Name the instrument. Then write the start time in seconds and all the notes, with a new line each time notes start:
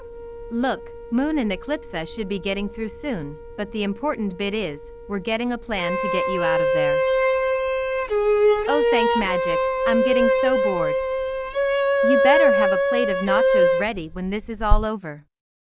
violin
0.00 A#4
5.77 C5
8.08 G#4
8.65 A#4
9.25 C5
11.53 C#5
13.26 C5